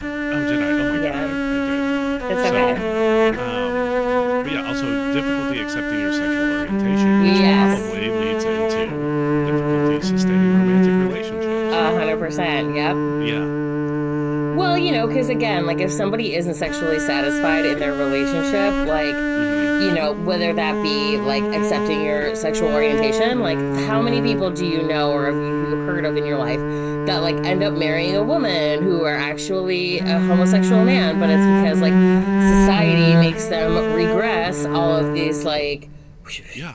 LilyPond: \new Staff \with { instrumentName = "cello" } { \time 4/4 \tempo 4 = 54 d'4 cis'4 b8 a8 b4 | cis'4 d'4 g4 a4 | d4 fis4 a4 d4~ | d2. d'4 |
cis'4 d'4 gis2 | a4 cis4 d2~ | d2. fis4 | g8 fis8 g8 e8 a4 d4 | }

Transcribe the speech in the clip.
Oh, did I? Oh my Yeah. god, I, I did. That's so- okay. Um, but yeah, also difficulty accepting your sexual orientation, which Yes. probably leads into difficulty sustaining romantic relationships. A hundred percent. Yep. yeah, Well, you know, because again, like if somebody isn't sexually satisfied in their relationship, like, Mm-hmm. you know, whether that be like accepting your sexual orientation, like how many people do you know or have you heard of in your life that like end up marrying a woman who are actually a homosexual man, but it's because like society makes them regress all of these like, Yeah.